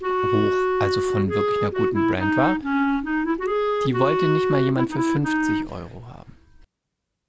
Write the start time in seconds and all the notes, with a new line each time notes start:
0.00 F#4
1.27 G#4
1.71 F#4
1.92 E4
2.16 D#4
2.60 C#4
3.03 D#4
3.25 E4
3.38 F#4
3.46 G#4
3.90 F#4
4.74 E4
4.88 D#4
4.96 E4
5.21 D#4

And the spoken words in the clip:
hoch, also von wirklich einer guten Brand war, die wollte nicht mal jemand für 50 Euro haben.